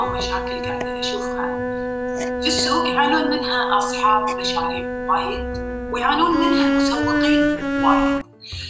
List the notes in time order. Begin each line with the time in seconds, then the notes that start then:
0.00 B3
6.32 C#4
6.95 D4
7.60 C#4